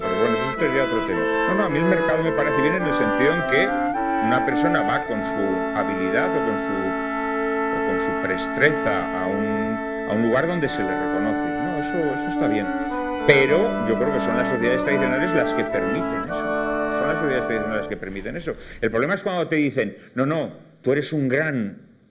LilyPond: <<
  \new Staff \with { instrumentName = "flute" } { \time 4/4 \tempo 4 = 107 e''2 c''4 b'4 | c''4 d''4 e''8 f''8 g''4 | fis''4 e''2.~ | e''1~ |
e''2. fis''4~ | fis''1 | e''2 d''8 e''4.~ | e''4 d''2. | }
  \new Staff \with { instrumentName = "oboe" } { \time 4/4 c''4 b'4 a'4 gis'4 | a'4 g'2 a'4~ | a'1~ | a'1~ |
a'1~ | a'2. b'4~ | b'4 a'4. b'8 a'8 g'8 | a'8 e'8 fis'2. | }
  \new Staff \with { instrumentName = "clarinet" } { \time 4/4 a'4 e'2.~ | e'4 d'4 c'8 d'8 e'4 | d'4 cis'2.~ | cis'1~ |
cis'2. d'4~ | d'1~ | d'4 cis'4 d'2 | cis'4 a2. | }
  \new Staff \with { instrumentName = "bassoon" } { \time 4/4 a4 gis4 a4 e4 | a4 b4 c'4 cis'4 | d'4 a2.~ | a1~ |
a2. d4~ | d2 d'8 cis'8 b8 a8 | g2 fis8 g8 a4 | a,4 d2. | }
>>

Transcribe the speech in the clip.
Pero bueno, eso sería otro tema. No, no, a mí el mercado me parece bien en el sentido en que una persona va con su habilidad o con su o con su prestreza a un, a un lugar donde se le reconoce. No, eso, eso está bien. Pero yo creo que son las sociedades tradicionales las que permiten eso. Son las sociedades tradicionales las que permiten eso. El problema es cuando te dicen, no, no, tú eres un gran,